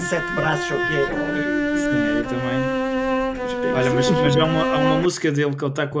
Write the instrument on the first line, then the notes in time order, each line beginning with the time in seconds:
cello
0.00 F4
1.13 D4
2.24 C4
3.35 B3
4.45 C4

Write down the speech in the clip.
sete braços ou que era. Ah, Sim, aí também. mas é Olha, mas, mas há, uma, há uma música dele que ele está com